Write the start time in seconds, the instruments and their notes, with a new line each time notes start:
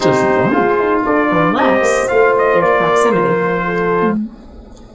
0.00 tuba C4, trombone D#4, horn G4, trumpet C5
0.51 trombone F4, tuba F4, horn G#4
0.78 tuba D#4
1.05 tuba D4, horn A4, trumpet D5
1.30 horn B4
1.56 tuba C4, trombone G4, horn C5, trumpet D#5
1.81 tuba A#3
2.08 tuba A3, trombone F4, trumpet F5
2.37 trumpet D#5
2.61 tuba A#3, trumpet D5
2.85 horn A#4
3.11 tuba F3, trumpet C5
3.64 horn A4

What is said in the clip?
just wrong? unless there's proximity. Mm-hmm.